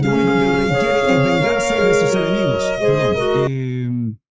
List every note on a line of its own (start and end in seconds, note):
0.00 0.67 C#3
0.00 0.71 C#4
0.00 0.73 G#4
0.00 2.11 F5
0.67 1.02 C#4
0.67 1.39 G#4
0.67 2.81 C#5
1.05 1.40 C4
1.39 1.76 A#3
1.39 2.79 A#4
1.77 2.09 G#3
2.09 2.79 F#3
2.09 3.47 D#5
2.79 3.47 G#3
2.79 3.15 G#4
2.79 3.14 C5
3.14 3.47 F#4
3.14 3.47 A#4